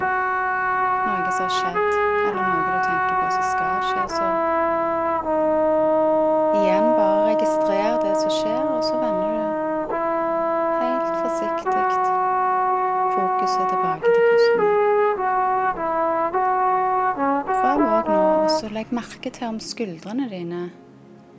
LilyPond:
\new Staff \with { instrumentName = "trombone" } { \time 4/4 \tempo 4 = 103 fis'2. gis'4 | fis'2. e'4~ | e'4 dis'2.~ | dis'1~ |
dis'4 e'2. | fis'1 | ais'4 gis'4 fis'4 e'4 | fis'4. cis'8 fis'8 e'8 dis'4 | }